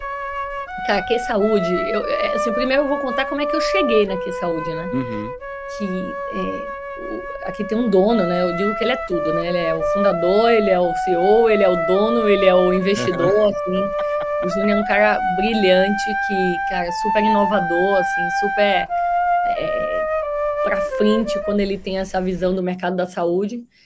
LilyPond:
\new Staff \with { instrumentName = "flute" } { \time 4/4 \tempo 4 = 89 cis''4 fis''4 e''4 d''4 | cis''4 d''4 b'2 | cis''1 | e''4. d''8 cis''8 d''8 e''4 |
fis''4 e''8. d''4~ d''16 cis''4 | d''4. e''8 fis''4 g''4~ | g''4 a''4 g''2 | f''4 dis''4 d''4 c''8 d''16 dis''16 | }